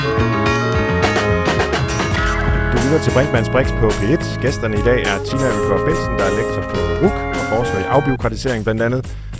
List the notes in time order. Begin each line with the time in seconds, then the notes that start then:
0.00 A3 C#4 E4 C#5
0.32 G#3
0.59 F#3 A4 D#5
1.15 G#3 C4 G#4
1.49 F#4
1.73 C#3 G#3 E4 C#5
4.67 C#4 G#4
5.26 G#3 C4 D#5
6.99 C#4 F5
7.32 C4
7.57 A#3 A#4 G5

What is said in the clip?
Du lytter til Brinkmanns Brix på P1. Gæsterne i dag er Tina Ølgaard Bensen, der er lektor på RUK og forsker i afbiokratisering blandt andet.